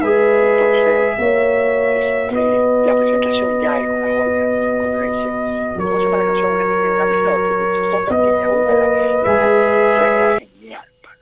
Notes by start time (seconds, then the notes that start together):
0.00 G#3 G#4 B4 E5
1.18 A#3 F#4 C#5
2.29 B3 B4 D#5
5.76 F#3 A#4 C#5
8.09 B3 B4 D#5
8.65 A#3
9.24 G#3 G#4 E5